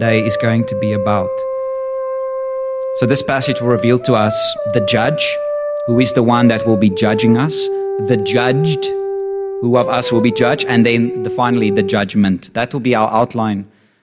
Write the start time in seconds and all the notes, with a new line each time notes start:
0.00 D5
0.58 C5
3.40 D5
4.00 E5
4.56 D5
6.28 C#5
6.87 A4
7.43 G4
9.72 C5
10.01 B4
10.28 A4
10.56 G4
10.88 F#4
11.43 G4